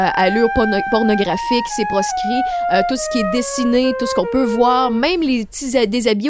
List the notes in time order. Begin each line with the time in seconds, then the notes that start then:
0.00 G5
1.25 A#5
1.69 G#5
2.10 F#5
2.50 F5
2.94 D#5
3.35 C#5
3.82 C5
4.22 A#4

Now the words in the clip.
allure porno- pornographique, c'est proscrit. Euh, tout ce qui est dessiné, tout ce qu'on peut voir, même les petits déshabillés